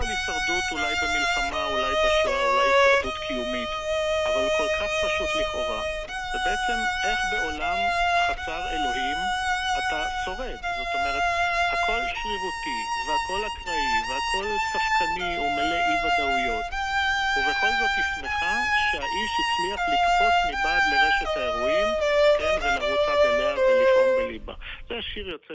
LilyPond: \new Staff \with { instrumentName = "violin" } { \time 4/4 \tempo 4 = 79 fis''4 f''4 dis''4 cis''4 | dis''1 | fis''2 f''4 fis''4~ | fis''2 f''2 |
ais''2 a''8 ais''8 a''4 | f''2 g''2 | gis''4 ais''4 f''4 g''4 | dis''4 d''8 dis''16 f''16 d''4 c''4 | }